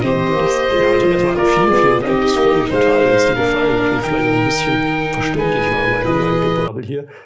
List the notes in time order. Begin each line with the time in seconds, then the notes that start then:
0.00 C4 G4 C5 D#5
0.35 A#3
0.71 G#3 F4
1.01 F3
1.35 A#3 A#4 D5
1.67 B3 G#4
2.01 C4 D#4 G4 D#5
2.35 A#3
2.69 G#3 C5 F5
3.34 A#3 D4 A#4
4.02 D#3 D#4 G5
5.35 G#3 B4 G#5
6.04 E3 G#4 D#5